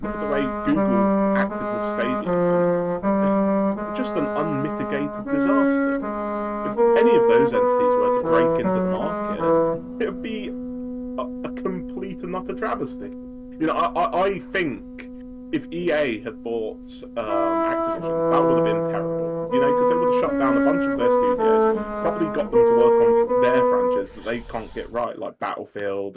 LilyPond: \new Staff \with { instrumentName = "bassoon" } { \time 4/4 \tempo 4 = 80 gis4 g4 gis4 f4 | g4 gis2 cis'4 | gis4 ais4 b4 e8 fis8 | gis8 e8 b2.~ |
b1~ | b2. e'4 | e2 b4 cis'4 | b8 a8 gis4 ais4 b4 | }